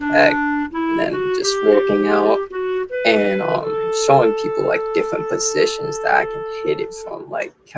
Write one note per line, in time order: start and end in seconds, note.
0.00 0.70 D4
0.70 1.06 E4
1.09 1.41 F#4
1.41 2.48 G4
2.50 2.85 F#4
2.89 3.60 B4
3.60 7.13 A4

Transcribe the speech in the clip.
pack and then just working out and um showing people like different positions that I can hit it from like